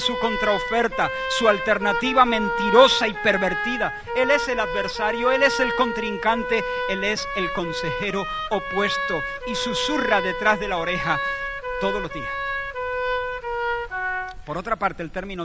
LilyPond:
\new Staff \with { instrumentName = "oboe" } { \time 4/4 \tempo 4 = 134 b'2 c''2 | ais'8 a'8 ais'2 gis'4~ | gis'4 ais'4 b'4 ais'4~ | ais'2 b'2 |
cis''4 b'4 dis''4 cis''4~ | cis''4 b'2. | cis''2 b'4 cis''4~ | cis''8 b'4. ais'4 fis'4 | }